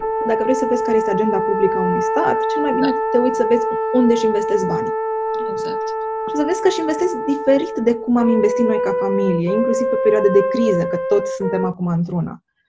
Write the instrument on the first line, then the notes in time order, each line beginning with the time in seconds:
horn
0.00 A4
8.15 B4
9.45 C5
11.40 A#4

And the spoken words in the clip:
Dacă vrei să vezi care este agenda publică a unui stat, cel mai bine Da. te uiți să vezi unde își investesc banii. Exact. Și să vezi că își investesc diferit de cum am investit noi ca familie, inclusiv pe perioade de criză, că toți suntem acum într-una.